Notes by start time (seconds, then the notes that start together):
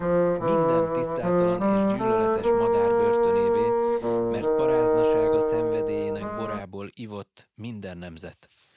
0.00 F3
0.39 E3
1.22 F3
1.59 G3
1.98 A3
2.42 A#3
4.00 A#2
4.40 D#3
6.19 G#3